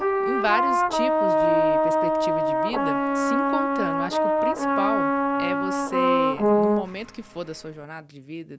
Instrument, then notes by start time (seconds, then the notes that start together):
trombone
0.00 G4
0.46 F4
0.91 D#4
2.75 C#4
4.11 D#4
4.56 C#4
5.90 C4
6.39 G#3